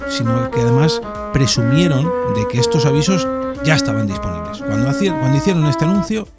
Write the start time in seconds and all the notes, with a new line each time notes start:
0.00 C#4
0.24 C4
0.50 A#3
1.02 G#3
1.54 C#4
2.01 B3
2.55 A#3
3.05 C4
3.55 C#4
4.09 G#3
4.58 C#4
5.06 D#4
5.60 E4